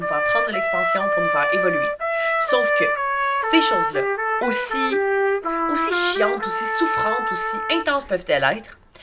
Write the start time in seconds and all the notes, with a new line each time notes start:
0.00 D5
0.52 E5
0.99 D5
1.99 E5
2.47 D5
2.96 C#5
3.43 A4
3.93 G4
4.17 A4
4.42 B4
4.69 A4
4.91 G4
5.44 E4
5.91 F4
6.14 G4
6.40 A4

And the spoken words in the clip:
nous faire prendre de l'expansion, pour nous faire évoluer. Sauf que ces choses-là, aussi aussi chiantes, aussi souffrantes, aussi intenses peuvent-elles être,